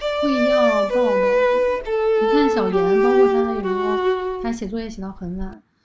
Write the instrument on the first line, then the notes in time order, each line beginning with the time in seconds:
violin
0.00 D5
0.90 B4
1.85 A4
2.71 G4
3.62 F#4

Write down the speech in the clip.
会要抱抱什么的。你看小严，包括他有时候他写作业写到很晚，